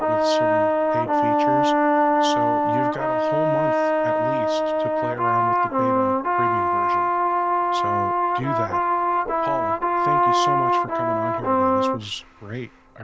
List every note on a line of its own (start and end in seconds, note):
0.00 1.06 D#4
1.06 2.97 D4
2.98 5.16 D#4
5.17 5.70 F4
5.70 6.24 C4
6.24 8.42 F4
8.42 8.70 E4
8.71 9.26 F4
9.28 9.81 E4
9.81 10.88 F4
10.88 11.42 E4
11.44 11.99 C4